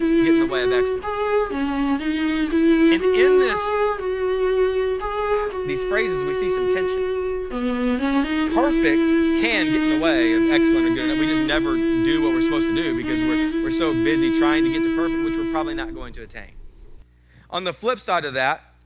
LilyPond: \new Staff \with { instrumentName = "viola" } { \time 4/4 \tempo 4 = 120 e'4 fis'4 gis'4 cis'4 | dis'4 e'4 fis'4 gis'4 | fis'2 gis'4 fis'4~ | fis'2. b4 |
cis'8 dis'8 e'2 dis'4 | e'2 dis'4 e'4~ | e'2 dis'4 e'4~ | e'1 | }